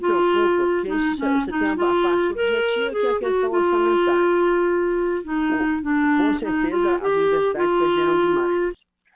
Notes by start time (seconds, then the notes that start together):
0.00 F4
0.86 D#4
1.16 C#4
1.49 D#4
1.76 F4
2.34 A#4
2.92 G#4
3.21 F#4
3.50 F4
5.24 D#4
5.81 D4
6.41 D#4
6.69 F4
7.00 G4
7.55 F4